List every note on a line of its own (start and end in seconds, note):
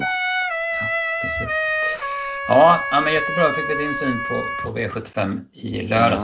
0.00 0.50 F#5
0.50 1.46 E5
1.46 1.96 D#5
2.00 4.69 C#5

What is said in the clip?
Va? Ja, precis. Ja, ja men jättebra. Fick vi din syn på, på V75 i lördags.